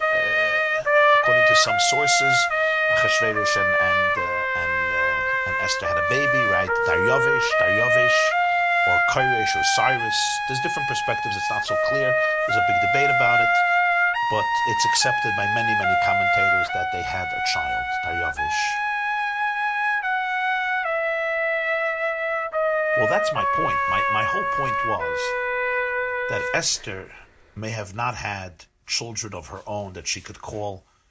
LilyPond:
\new Staff \with { instrumentName = "trumpet" } { \time 4/4 \tempo 4 = 72 dis''4 d''8 dis''8 f''4 dis''4 | d''4 c''2 d''4 | ais'4 dis''4 f''4 g''4 | gis''2 dis''4 f''4~ |
f''4 ais''4 gis''4 f''4 | fis''2 gis''2 | fis''4 e''2 dis''4 | cis''2 b'2 | }